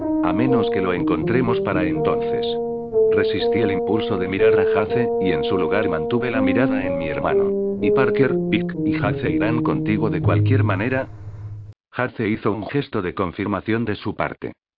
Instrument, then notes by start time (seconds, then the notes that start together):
tuba
0.00 D#4
0.47 A#3
0.96 D#3
1.21 F3
1.45 G3
1.71 D#3
1.94 A#3
2.91 A3
3.39 A#3
4.37 A3
4.88 A#3
6.33 C4
6.82 C#4
7.29 G3
7.80 G#3
8.27 F3
8.74 D#3
9.02 C#3
9.24 D#3
10.23 G#2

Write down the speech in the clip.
A menos que lo encontremos para entonces. Resistí el impulso de mirar a Hace, y en su lugar mantuve la mirada en mi hermano. ¿Y Parker, Vic y Hace irán contigo de cualquier manera? Hace hizo un gesto de confirmación de su parte.